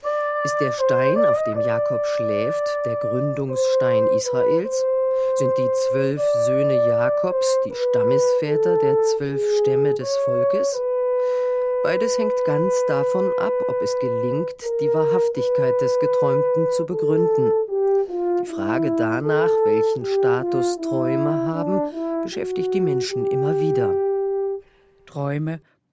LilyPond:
\new Staff \with { instrumentName = "horn" } { \time 4/4 \tempo 4 = 78 d''4 c''8 d''16 dis''16 d''2~ | d''8 c''4 b'8 c''2 | d''4. c''8 b'4 a'4 | gis'4 cis''4 b'2~ |
b'2. ais'4 | b'2 a'4 g'8 f'8 | e'4 a'4 g'8 f'8 e'4 | d'8 e'8 fis'4 g'2 | }